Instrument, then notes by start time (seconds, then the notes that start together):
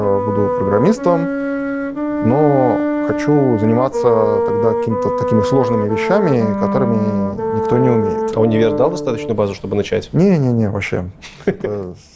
bassoon
0.00 B3
0.95 C#4
1.94 D4
3.92 A#3
4.88 B3
5.87 A3
6.37 G3
7.35 A3
8.33 D3